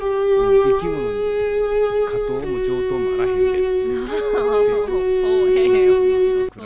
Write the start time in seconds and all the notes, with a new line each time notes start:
0.00 G4
0.80 G#4
2.43 F#4
4.07 G#4
4.87 F#4